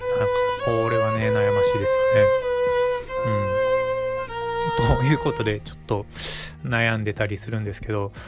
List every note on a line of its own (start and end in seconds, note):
0.00 0.59 B4
0.59 1.20 C#5
1.21 1.81 B4
1.81 2.41 C5
2.41 3.02 B4
3.08 4.27 C5
4.27 5.50 A#4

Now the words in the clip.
かこれはね、悩ましいですよね。うん。ということで、ちょっと悩んでたりするんですけど、